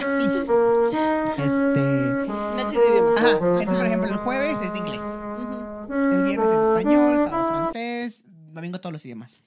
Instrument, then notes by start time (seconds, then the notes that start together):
bassoon
0.00 C#4
0.47 A#3
0.91 D#4
1.36 C#4
2.27 G#3
2.74 A#3
3.19 D#3
3.39 F3
3.66 F#3
4.08 G#3
5.88 C#4
6.36 A3
6.83 D4
7.30 E4